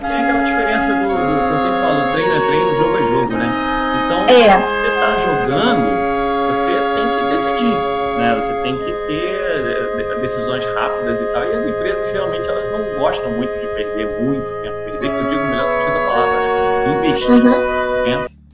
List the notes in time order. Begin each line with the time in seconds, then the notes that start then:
0.00 C#4 G#4 F5
1.07 C4 G#4 C#5
2.17 A#3 F#4 A#5
2.75 F4
3.27 C4 D#4 D#5 G#5
4.37 G#3 G#4 C5
4.93 F#5
5.47 C#4 C#5 F5
7.66 C#3
8.72 G#3 C5 D#5
14.98 C#4 C#5 E5
15.56 B3
16.09 A#3 F#4 F#5
17.20 B3 B4 D#5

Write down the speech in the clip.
Tem aquela diferença do, do que eu sempre falo, treino é treino, jogo é jogo, né? Então, é. se você está jogando, você tem que decidir né? Você tem que ter eh, decisões rápidas e tal. E as empresas realmente elas não gostam muito de perder muito tempo. Perder, que eu digo o melhor sentido da palavra, né? Investir uhum. tempo,